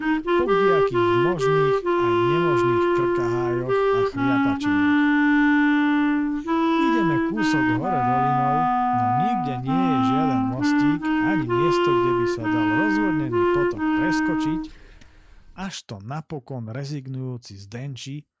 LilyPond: \new Staff \with { instrumentName = "clarinet" } { \time 4/4 \tempo 4 = 131 dis'8 f'8 g'4 f'4 g'4 | f'1 | g'4 cis'4 d'2~ | d'2 e'2 |
dis'4 b2.~ | b4 c'2 d'4 | dis'4 f'2 dis'4~ | dis'4 f'4 dis'2 | }